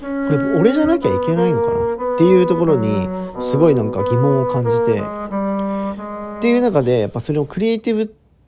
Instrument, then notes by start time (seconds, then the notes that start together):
bassoon
0.00 C#4
1.01 B3
1.35 A#3
1.97 B3
2.66 F#3
3.33 B2
3.96 B3
4.63 A#3
4.96 G#3
5.29 G3
5.96 G#3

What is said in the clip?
これ俺じゃなきゃいけないのかなっていうところに、すごいなんか疑問を感じて、っていう中で、やっぱそれをクリエイティブ